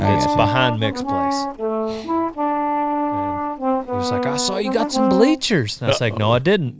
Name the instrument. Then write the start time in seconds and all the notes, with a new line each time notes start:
saxophone
0.00 D4
0.78 C#4
0.92 B3
1.02 C#4
1.55 A3
2.05 E4
2.33 D4
3.58 C4
3.85 B3
4.62 C4
4.76 D4
4.90 C4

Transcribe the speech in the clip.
I It's gotcha. behind Mick's place, and he was like, "I saw you got some bleachers." And I was like, "No, I didn't.